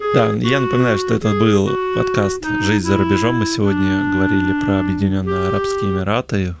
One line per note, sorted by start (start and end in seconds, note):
0.00 0.38 G#4
0.41 1.20 F#4
1.20 1.60 G#4
1.63 2.40 F#4
2.40 2.80 D#4
2.82 3.61 E4
3.61 5.22 D4
5.23 6.03 G4